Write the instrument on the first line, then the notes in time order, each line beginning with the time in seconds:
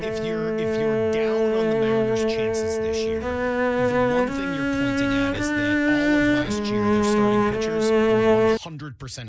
cello
0.00 A3
3.21 B3
4.27 C#4
5.37 D4
6.47 G#3
7.52 A3